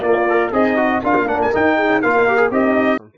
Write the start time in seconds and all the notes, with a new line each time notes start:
0.00 A#3 F4 D5
0.29 A#4
0.51 C4 D#4 G#4 D#5
0.76 F#4
1.03 D4 F4 A#4 F5
1.25 A#3 D4 F#5
1.41 G#5
1.53 D#4 G5
1.76 G#4
2.01 A#3 F4 A#4 F5
2.27 G4
2.37 G#4
2.50 C4 D#4 G4 D#5